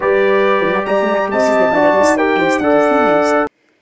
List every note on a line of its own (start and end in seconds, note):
0.00 1.32 G3
0.00 1.74 G4
0.00 0.86 B4
0.00 0.85 D5
0.85 1.29 D5
0.85 1.29 A#5
1.31 1.71 C4
1.31 1.74 D#5
1.31 2.17 A5
1.71 1.93 D4
1.71 2.18 F#4
1.71 2.16 D5
1.99 2.59 D#4
2.16 2.62 G4
2.16 2.38 A#4
2.16 2.59 G5
2.38 2.60 C5
2.59 3.45 D4
2.59 3.47 A4
2.59 3.47 D5
2.59 3.46 F#5